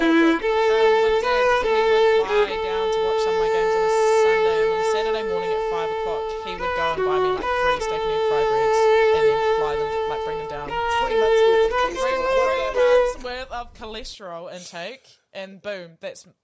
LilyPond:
\new Staff \with { instrumentName = "violin" } { \time 4/4 \tempo 4 = 146 e'4 a'2 b'4 | a'4. gis'8 a'2~ | a'1~ | a'1 |
b'4 fis'4 b'4 a'4~ | a'1~ | a'2 ais'4 a'4~ | a'8 b'8 c''2 b'4 | }